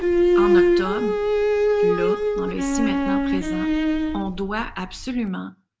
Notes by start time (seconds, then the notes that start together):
0.00 F4
0.83 G#4
2.56 C#4
3.41 D#4